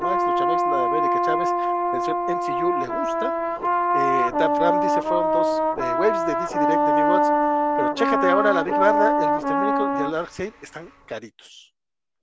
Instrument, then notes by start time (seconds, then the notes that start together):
trombone
0.00 F4
2.88 E4
3.61 F4
4.32 D4
5.04 D#4
5.78 E4
6.51 D4
7.95 C#4
8.69 D4
9.41 C#4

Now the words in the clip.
Max. Luchamex, la de América Chávez, versión MCU, le gusta. Eh, Ram dice: fueron dos eh, waves de DC Direct de New Gods. Pero chécate ahora la Big Barda, el Mr. Miracle y el Darkseid están caritos.